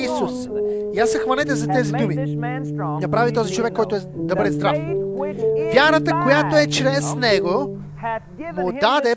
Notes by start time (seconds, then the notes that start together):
0.00 B3
0.48 G#3
0.96 A3
1.40 D3
3.42 F#3
4.15 E3
4.38 D3
4.87 G3
5.38 A3
5.83 D3
7.28 G3